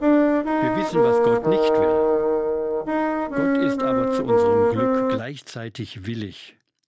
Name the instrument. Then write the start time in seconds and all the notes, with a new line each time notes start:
bassoon
0.00 D4
0.44 D#4
0.93 A#3
1.41 D#3
2.85 D#4
3.30 C#4
3.76 C4
4.27 A#3
4.74 C4